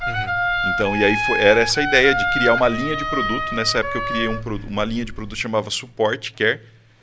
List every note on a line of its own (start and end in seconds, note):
0.00 0.13 F5
0.13 0.26 F#5
0.26 0.84 F5
0.84 1.73 G#5
1.75 2.03 F#5
2.03 2.61 F5
2.61 3.80 D#5
3.81 4.40 C#5